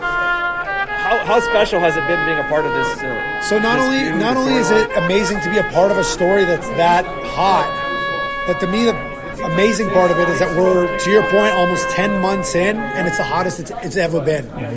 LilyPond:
\new Staff \with { instrumentName = "oboe" } { \time 4/4 \tempo 4 = 141 f'4. g'8 gis'4 ais'4 | gis'2 ais'4 gis'4~ | gis'2~ gis'8 ais'4 c''8 | ais'8 gis'4 ais'4 gis'4 c''8~ |
c''8 cis''2.~ cis''8~ | cis''2 c''4 cis''4~ | cis''4 c''2.~ | c''2 gis'2 | }